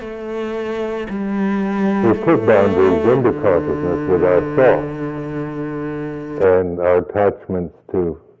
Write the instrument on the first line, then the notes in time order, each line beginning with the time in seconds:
cello
0.00 A3
1.09 G3
2.14 A3
3.19 D3